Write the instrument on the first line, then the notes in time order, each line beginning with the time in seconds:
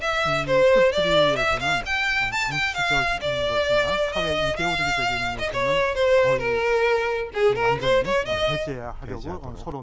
violin
0.00 E5
0.46 C5
0.92 D5
1.36 E5
1.59 F5
1.85 G5
2.32 A5
2.51 G5
2.74 F5
3.20 D5
4.12 D#5
4.56 F5
5.38 D#5
5.53 C#5
5.94 C5
6.38 A#4
7.33 G#4
7.55 A#4
7.81 C5
8.04 C#5
8.25 D#5